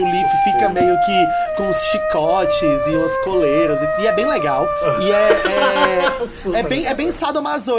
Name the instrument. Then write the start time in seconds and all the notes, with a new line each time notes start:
flute
0.00 G5
0.74 F5
1.46 D#5
2.22 D5
2.91 C5
3.31 D5
3.66 D#5
4.38 D5
5.49 C5